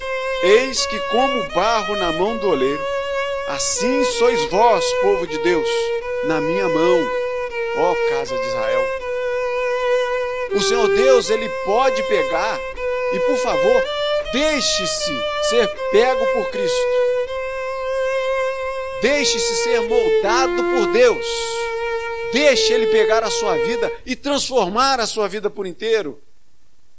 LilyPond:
\new Staff \with { instrumentName = "violin" } { \time 4/4 \tempo 4 = 80 c''4 cis''4 dis''4 cis''4~ | cis''4 b'8 ais'8 b'4 ais'4 | b'2 ais'4 c''4 | b'2 g'4 c''4~ |
c''4 b'4 c''8 d''8 dis''4 | d''4 c''4 b'4 c''4~ | c''4. ais'4 a'8 f'4 | ais'2 a'4 ais'4 | }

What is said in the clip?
eis que, como barro na mão do oleiro, assim sois vós, povo de Deus, na minha mão, ó casa de Israel. O Senhor Deus, ele pode pegar, e por favor, deixe-se ser pego por Cristo. Deixe-se ser moldado por Deus. Deixe Ele pegar a sua vida e transformar a sua vida por inteiro.